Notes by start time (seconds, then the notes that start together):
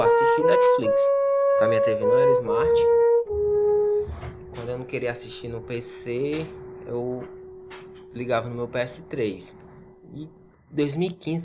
0.01 A#4
0.39 B4
0.82 C#5
2.00 B4
2.44 A#4
3.26 G#4
4.06 F#4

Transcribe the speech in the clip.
assistir Netflix. Porque a minha TV não era smart. Quando eu não queria assistir no PC, eu ligava no meu PS3. E 2015